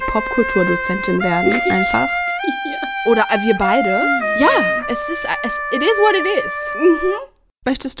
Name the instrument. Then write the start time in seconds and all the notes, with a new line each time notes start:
trumpet
0.00 C5
1.19 F5
2.39 G5
3.61 F5
4.21 D#5
4.82 D5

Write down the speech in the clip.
Popkulturdozentin werden, einfach. ja. Oder äh, wir beide. Ja, es ist, es, it is what it is. Möchtest